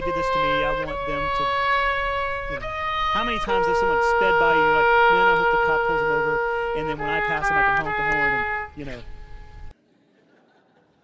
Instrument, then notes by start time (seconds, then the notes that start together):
oboe
0.00 C5
0.86 C#5
2.60 D#5
3.47 A#4
6.98 G#4
7.40 G4
7.84 G#4